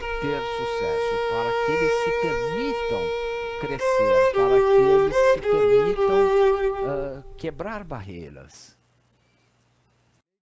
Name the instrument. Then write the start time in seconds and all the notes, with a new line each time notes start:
violin
0.00 A#4
3.79 C5
4.33 G4
5.11 C5
5.43 G#4
5.95 G4